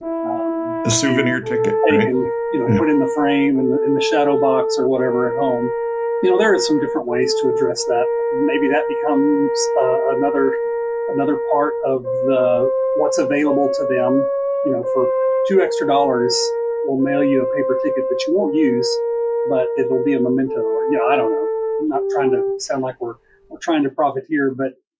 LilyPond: \new Staff \with { instrumentName = "horn" } { \time 4/4 \tempo 4 = 85 e'2 a'4 ais'4~ | ais'4 a'2 ais'4~ | ais'2 a'4 ais'4~ | ais'1~ |
ais'4 c''2 cis''4~ | cis''4 c''4 ais'2 | c''2 ais'2~ | ais'4 a'2 g'4 | }